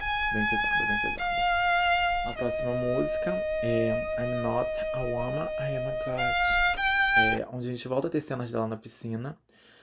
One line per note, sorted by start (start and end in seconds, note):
0.00 1.18 G#5
1.18 2.35 F5
2.35 6.17 D#5
6.17 6.76 F5
6.76 7.35 G5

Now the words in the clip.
Bem pesada, bem pesada. A próxima música é I'm Not a Woman, I Am a God. É, onde a gente volta a ter cenas dela na piscina.